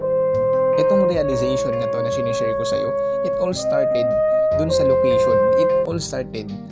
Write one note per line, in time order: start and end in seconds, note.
0.00 1.17 C5
1.17 3.52 C#5
3.55 4.68 D#5
4.68 5.86 C5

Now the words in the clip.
itong realization na to na sinishare ko sa'yo, it all started dun sa location. It all started